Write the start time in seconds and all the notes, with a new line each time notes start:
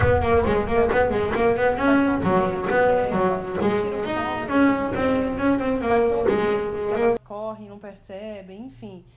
0.00 B3
0.22 A#3
0.45 G#3
0.67 A#3
0.92 B3
1.10 G#3
1.34 A#3
1.56 B3
1.76 C#4
2.23 F#3
2.69 B3
3.11 F#3
3.61 G#3
4.05 D#4
4.48 C#4
4.95 C4
5.38 C#4
5.59 C4
5.81 A#3
6.28 G#3
6.95 A#3